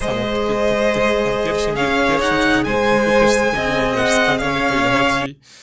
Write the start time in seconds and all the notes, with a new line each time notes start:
0.00 G#3 G#4 C5 D#5
1.75 C#4 C#5 F5
2.21 D#4 F#5
2.63 G#3 C5 G#5
3.54 C4 D#5
3.96 F#5
4.38 C#4 C#5 F5